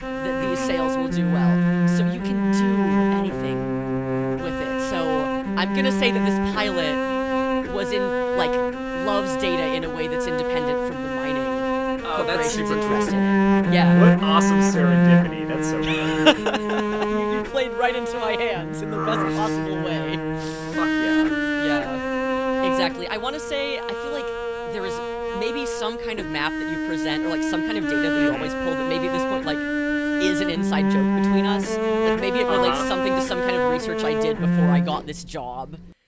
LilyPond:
\new Staff \with { instrumentName = "cello" } { \time 4/4 \tempo 4 = 55 c'4 f4 g4 c4 | c'4 g4 c'4 b4 | c'4 b4 c'4 ais8 gis8 | g8 f8 g8 f8 dis4 gis4 |
ais4 dis2 dis'8 d'8 | c'4 ais2. | dis'4. d'8 c'4 d'4 | g4 a8 b8 c'8 b8 a8 f8 | }